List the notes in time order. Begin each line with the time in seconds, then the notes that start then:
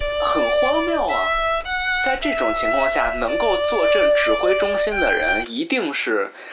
0.00 D5
1.08 E5
1.64 F#5
2.21 E5
3.28 D5
4.90 G5